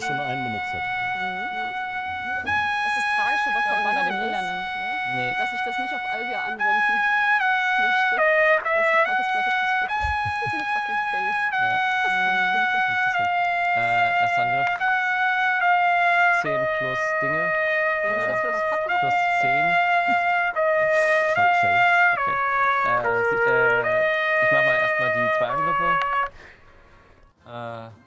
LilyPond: \new Staff \with { instrumentName = "trumpet" } { \time 4/4 \tempo 4 = 73 fis''2. gis''4~ | gis''4 fis''2. | gis''4 fis''4 dis''8 e''8 fis''4 | gis''2 fis''2 |
f''2 fis''4 f''4 | dis''2. f''4~ | f''4 dis''4 f''4 cis''4 | ais'4 dis''2 cis''4 | }